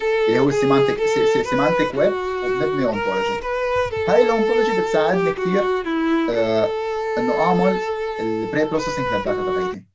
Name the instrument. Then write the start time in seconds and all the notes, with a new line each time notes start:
violin
0.00 A4
0.50 G#4
0.98 A4
1.44 B4
1.95 F#4
2.92 A#4
3.41 B4
3.90 A4
5.12 G4
5.37 F#4
5.84 E4
6.34 A4
8.77 B4
9.26 F#4